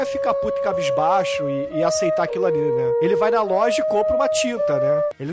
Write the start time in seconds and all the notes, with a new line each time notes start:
0.00 C#5
1.71 D#5
2.28 A#4
3.44 D#5
4.54 D5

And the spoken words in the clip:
é ficar puto e cabisbaixo e, e aceitar aquilo ali, né? Ele vai na loja e compra uma tinta, né? Ele